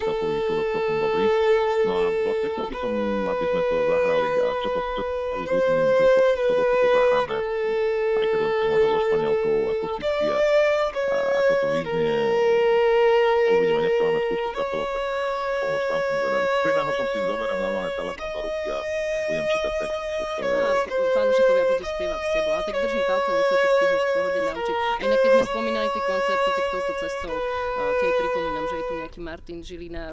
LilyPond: \new Staff \with { instrumentName = "violin" } { \time 4/4 \tempo 4 = 66 a'2. b'4~ | b'2 c''4 b'4 | a'2. d''4 | cis''4 ais'2. |
cis''1 | dis''2~ dis''8 cis''8 c''4 | dis''4 cis''2 ais'8 c''8 | cis''2 b'2 | }